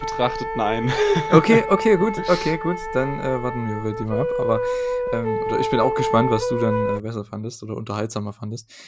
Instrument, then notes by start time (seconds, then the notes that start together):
flute
0.00 A4
4.09 B4
5.23 A4
6.39 B4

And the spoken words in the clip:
betrachtet nein. Okay, okay, gut, okay, gut. Dann äh, warten wir dir mal ab. Aber, ähm, oder ich bin auch gespannt, was du dann äh, besser fandest oder unterhaltsamer fandest.